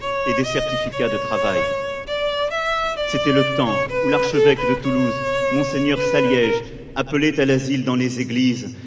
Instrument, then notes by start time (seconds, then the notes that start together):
violin
0.00 C#5
0.43 D#5
0.91 C#5
2.07 D5
2.50 E5
2.96 D5
3.65 C#5
3.89 B4
4.32 A4
4.57 B4
4.83 C#5
5.94 B4
6.41 A#4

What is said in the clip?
et des certificats de travail. C'était le temps où l'archevêque de Toulouse, monseigneur Saliège, appelait à l'asile dans les églises.